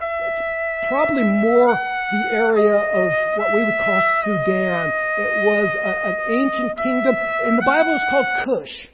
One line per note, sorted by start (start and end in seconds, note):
0.00 1.67 E5
1.67 2.51 F#5
2.55 3.39 D#5
3.39 4.22 E5
4.22 6.76 D#5
6.76 7.61 E5
7.61 8.44 F#5